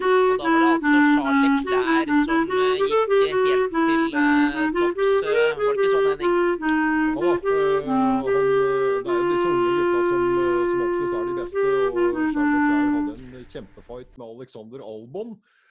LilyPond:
\new Staff \with { instrumentName = "clarinet" } { \time 4/4 \tempo 4 = 146 fis'4 e'4 d'4 cis'4 | fis'8 e'8 d'8 e'8 fis'8. g'16 a'8 g'8 | fis'4 e'4 d'4 dis'8 f'8 | g'8. gis'16 ais'8 gis'8 g'4 f'4 |
dis'4. f'8 g'4 c'4 | g'2 f'2~ | f'1 | g'4 f'8 dis'8 d'2 | }